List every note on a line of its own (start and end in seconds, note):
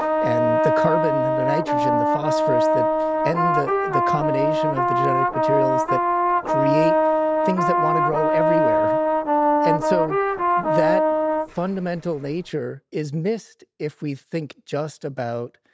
0.00 1.66 D#4
1.66 2.21 D4
2.21 3.33 D#4
3.35 3.63 F4
3.66 3.92 G4
3.92 4.19 F4
4.19 4.75 D#4
4.76 5.32 F4
5.32 5.87 D#4
5.87 6.43 F4
6.47 7.56 D#4
7.56 8.12 F4
8.14 9.25 D#4
9.25 9.80 D4
9.80 10.08 D#4
10.09 10.37 G4
10.37 10.63 F4
10.63 11.47 D#4